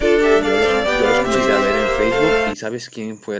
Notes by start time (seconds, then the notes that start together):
0.00 D4 F4 A4 D5
0.20 G4 E5
0.41 A4 D5 F5
0.64 C4
0.84 B3 G4 G5
1.03 F5
1.24 C4 C5 E5
1.68 A#3
2.10 A3 A4 F5